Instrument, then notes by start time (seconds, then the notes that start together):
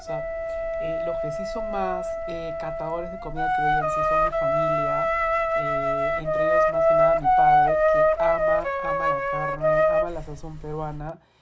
flute
0.00 E5
3.36 F#5
3.81 D#5
4.31 E5
6.23 D#5
6.72 E5
7.21 F#5
7.67 D#5
8.16 E5
8.38 D#5
8.63 C#5
9.60 D#5